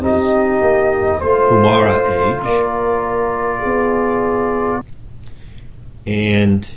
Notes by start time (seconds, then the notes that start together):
0.00 C4 D#4 G4 D#5
0.61 A#3
1.18 A3 F4 C5
2.42 A#3 A#4 D5
3.58 G#4
3.64 B3